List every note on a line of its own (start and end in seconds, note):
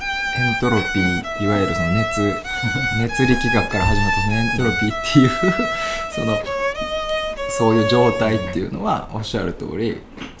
0.00 0.61 G5
0.62 1.23 F#5
1.23 2.43 E5
2.43 3.04 F#5
3.08 3.69 G#5
3.69 4.29 A5
4.29 4.59 G#5
4.59 4.89 F#5
4.90 6.11 E5
6.11 6.42 D#5
6.45 6.74 C#5
6.74 7.36 D#5
7.36 8.59 C#5